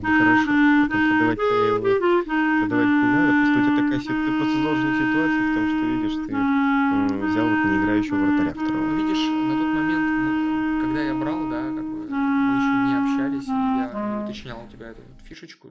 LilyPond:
\new Staff \with { instrumentName = "clarinet" } { \time 4/4 \tempo 4 = 134 dis'4 d'4 dis'4 gis'4 | g'8 f'8 dis'4 d'2~ | d'4 dis'2.~ | dis'2 cis'2 |
dis'2 d'4 dis'4~ | dis'1~ | dis'2. cis'4~ | cis'2 c'4 gis4 | }